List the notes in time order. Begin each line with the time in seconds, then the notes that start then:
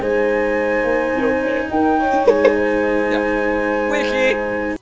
0.00 G#3 D#4 C5 G#5
0.83 A#3
1.15 C4
1.41 C#4
1.70 D#4 A#4 G5
1.99 C#5
2.25 G#3 G#5
2.55 C5